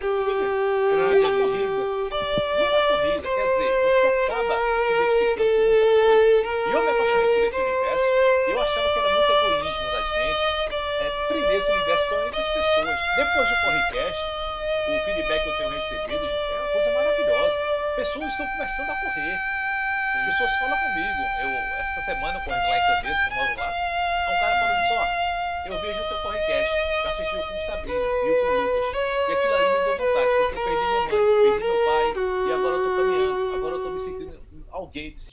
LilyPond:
\new Staff \with { instrumentName = "violin" } { \time 4/4 \tempo 4 = 56 g'2 d''4 c''4 | ais'4 a'4 ais'4 c''4 | d''4 dis''4 d''4. dis''8 | f''4 dis''2 d''4~ |
d''4 g''2.~ | g''4 f''8 g''16 gis''16 f''2 | dis''2 b'4 cis''4 | b'8 ais'8 gis'8 ais'8 fis'2 | }